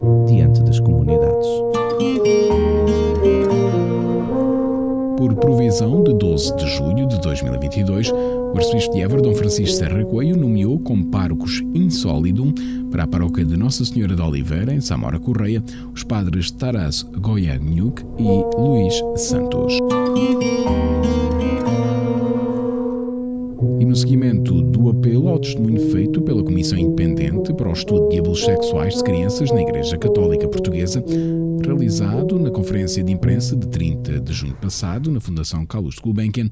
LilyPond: \new Staff \with { instrumentName = "tuba" } { \time 4/4 \tempo 4 = 56 ais,4 ais4 gis4 g8 f8 | c'4 ais8 gis8 cis'4. b8 | ais8 gis8 fis4 b2~ | b1~ |
b4 ais4 b2~ | b2 b,4. cis8 | dis4 e8 fis8 gis8 ais8 b8 ais8 | gis8 fis8 e4 fis4 b,4 | }